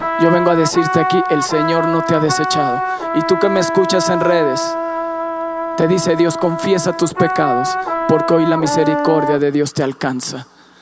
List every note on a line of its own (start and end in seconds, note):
0.00 0.73 E4
0.74 1.49 F#4
1.50 2.25 E4
2.28 3.00 F#4
3.00 7.12 E4
7.16 7.86 F#4
7.86 8.61 E4
8.62 9.38 D4